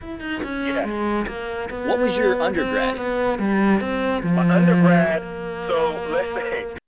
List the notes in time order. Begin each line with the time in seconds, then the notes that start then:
0.01 E4
0.20 D#4
0.43 C#4
0.83 G#3
1.27 A#3
1.70 B3
2.56 C4
2.97 B3
3.38 G3
3.80 C4
4.22 F3
5.06 A#3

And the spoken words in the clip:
Yes. What was your undergrad in? My undergrad, so let's say,